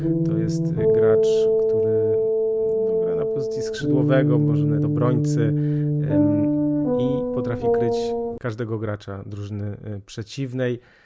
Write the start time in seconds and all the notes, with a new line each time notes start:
0.00 E3
0.76 A3
3.80 D3
6.09 D4
6.85 B3
7.61 A#3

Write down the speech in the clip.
To jest gracz, który no, gra na pozycji skrzydłowego, może nawet obrońcy i potrafi kryć każdego gracza drużyny przeciwnej.